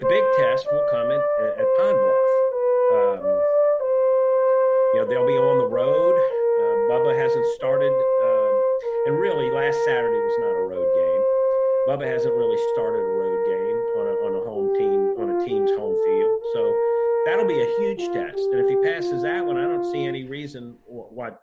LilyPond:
\new Staff \with { instrumentName = "horn" } { \time 4/4 \tempo 4 = 95 c''4 d''4. c''4. | b'4 d''4 c''2 | b'4 c''4 ais'2 | c''2 ais'2~ |
ais'4 c''2 ais'4~ | ais'2. g'4 | f'8 g'8 a'4 ais'2~ | ais'8 f'8 g'4 f'2 | }